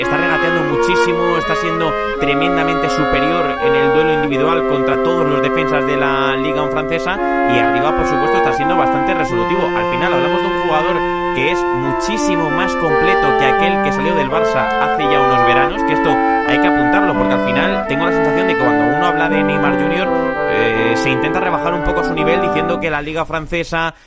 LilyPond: <<
  \new Staff \with { instrumentName = "flute" } { \time 4/4 \tempo 4 = 84 cis''2 dis''4 f''4~ | f''4 g''4 e''2~ | e''2 f''4 g''4~ | g''4 a''2.~ |
a''2 g''4. ais''8 | e''8 fis''8 g''4 a''8 g''8 fis''4 | e''2 fis''4 b'4 | c''8 b'8 a'2 g'4 | }
  \new Staff \with { instrumentName = "oboe" } { \time 4/4 gis'4 ais'8 cis''4 c''8 cis''4~ | cis''2 c''2~ | c''2 gis'4 cis''4 | c''1~ |
c''4 d''2. | c''4 d''4 a'2 | b'4 a'2 g'4~ | g'2~ g'8 fis'8 d'4 | }
  \new Staff \with { instrumentName = "clarinet" } { \time 4/4 f'2 gis'2~ | gis'4 ais'4 g'2~ | g'2 f'2 | e'4 f'2.~ |
f'2 g'2 | a'4 g'8 f'8 e'4 d'4~ | d'8 cis'16 b16 cis'4 d'2 | c'8 d'8 e'4 d'8. c'16 b4 | }
  \new Staff \with { instrumentName = "bassoon" } { \time 4/4 cis'8 c'8 ais4 gis4 cis'4 | c'4 ais4 c'2~ | c'2 cis'4 c'8 ais8 | c'4 f2. |
f'8 e'8 d'8 c'8 ais8 a8 g4 | a4 b4 cis'4 d'4 | g4 a4 d4 g8 fis8 | e8 d8 c4 d4 g,4 | }
>>